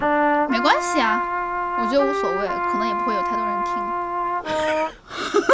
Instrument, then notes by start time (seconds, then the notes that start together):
trombone
0.00 D4
0.49 F4
1.98 G4
2.47 F4
4.44 D#4